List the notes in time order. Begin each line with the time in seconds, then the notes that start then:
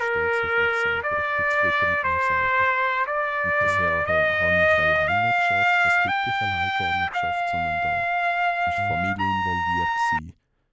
0.00 A#4
1.03 D5
2.03 C5
3.06 D5
4.06 D#5
5.08 F5
6.07 G5
7.13 F5
9.18 A#5